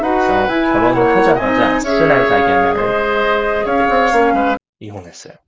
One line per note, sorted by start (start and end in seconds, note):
0.00 0.45 D#4
0.00 0.48 F#4
0.00 0.93 B4
0.00 0.48 F#5
0.48 0.94 E4
0.48 1.39 E4
0.48 0.93 G#5
0.93 1.39 A#3
0.93 1.35 C#5
0.93 1.37 F#5
1.35 1.82 C4
1.35 1.80 D#5
1.35 1.83 G#5
1.43 1.85 D#4
1.82 2.27 C#4
1.82 4.11 G#4
1.82 2.75 C#5
1.82 2.29 E5
2.28 2.73 C#3
2.28 2.74 F5
2.75 3.65 G#3
2.75 3.65 C5
2.75 3.66 D#5
3.65 3.88 C#4
3.65 4.33 C#5
3.65 4.57 F5
3.89 4.12 C4
4.11 4.33 A#3
4.11 4.57 C#4
4.33 4.56 G#3
4.33 4.57 B4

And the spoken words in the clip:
So 결혼하자마자 as soon as I get married, I got divorced. 이혼했어요.